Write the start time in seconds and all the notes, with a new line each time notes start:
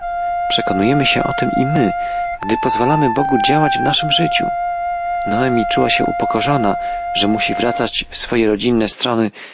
0.00 F5
2.39 A5
3.17 G5
3.97 F5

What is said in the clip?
Przekonujemy się o tym i my, gdy pozwalamy Bogu działać w naszym życiu. Noemi czuła się upokorzona, że musi wracać w swoje rodzinne strony